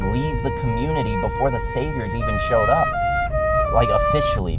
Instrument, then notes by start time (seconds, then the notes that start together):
flute
0.00 A#4
2.19 D#5
2.92 F5
3.30 D#5
3.64 D5